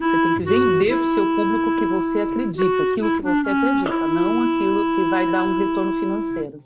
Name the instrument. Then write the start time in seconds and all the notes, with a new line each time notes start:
clarinet
0.00 E4
0.43 F#4
0.86 E4
2.55 F#4
2.99 E4
3.22 D4
3.43 C#4
3.87 E4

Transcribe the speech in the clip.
Você tem que vender para o seu público que você acredita, aquilo que você acredita, não aquilo que vai dar um retorno financeiro.